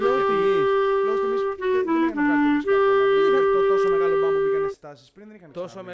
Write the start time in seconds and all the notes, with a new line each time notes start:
0.00 G4
1.58 F#4
1.84 E4
2.13 D4
2.63 G4